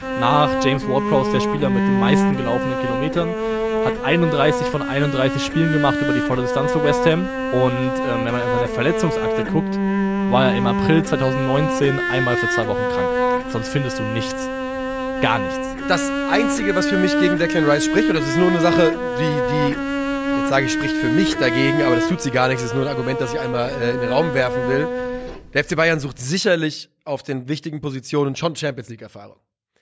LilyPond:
\new Staff \with { instrumentName = "cello" } { \time 4/4 \tempo 4 = 76 c'4 gis4 g4 c'4 | a4 b4 cis'4 d'4 | b4 c'4. b8 a4 | g2 c'4 f'4 |
b4 c'2. | cis'4 d'4 dis'4 e'4 | b4 cis'4 dis'4 e'4 | ais2 b2 | }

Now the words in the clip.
nach James Ward-Prowse der Spieler mit den meisten gelaufenen Kilometern, hat 31 von 31 Spielen gemacht über die volle Distanz für West Ham und ähm, wenn man in seine Verletzungsakte guckt, war er im April 2019 einmal für zwei Wochen krank. Sonst findest du nichts. Gar nichts. Das Einzige, was für mich gegen Declan Rice spricht, und das ist nur eine Sache, die, die jetzt sage ich, spricht für mich dagegen, aber das tut sie gar nichts, das ist nur ein Argument, das ich einmal äh, in den Raum werfen will. Der FC Bayern sucht sicherlich auf den wichtigen Positionen schon Champions League Erfahrung.